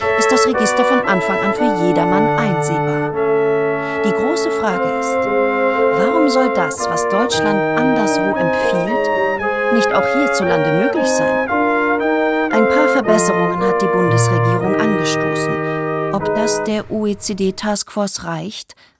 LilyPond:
<<
  \new Staff \with { instrumentName = "trumpet" } { \time 4/4 \tempo 4 = 115 e''4 d''4 e''4 fis''4~ | fis''2 e''2~ | e''4 f''2.~ | f''4 d''4 g''2 |
gis''8. g''16 ais''4 gis''4 f''4 | g''4 gis''4 f''4 g''4 | f''4 dis''4 d''2 | dis''2. b'4 | }
  \new Staff \with { instrumentName = "horn" } { \time 4/4 cis''4 b'4 a'2~ | a'1~ | a'4 c''2.~ | c''4 ais'2. |
c''4 cis''4 c''4 cis''4~ | cis''4 c''4 ais'2 | c''4 a'4 ais'2~ | ais'2. gis'4 | }
  \new Staff \with { instrumentName = "trombone" } { \time 4/4 a'4 fis'4 e'4 d'4~ | d'2 cis'2~ | cis'4 c'2.~ | c'4 f'4 dis'2~ |
dis'2 gis'2 | ais'4 dis'4 f'4 dis'4 | c'4 f'2. | g'2. dis'4 | }
  \new Staff \with { instrumentName = "tuba" } { \time 4/4 a4 b4 cis'4 d'4 | d2 a2~ | a2 gis4 a4~ | a4 ais4 dis4 dis'8 d'8 |
c'8 ais8 gis8 g8 gis4 cis'4 | ais4 c'4 d'4 dis'4 | a4 f4 ais4 ais,4 | dis2. gis4 | }
>>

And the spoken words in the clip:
ist das Register von Anfang an für jedermann einsehbar. Die große Frage ist, warum soll das, was Deutschland anderswo empfiehlt, nicht auch hierzulande möglich sein? Ein paar Verbesserungen hat die Bundesregierung angestoßen. Ob das der OECD-Taskforce reicht,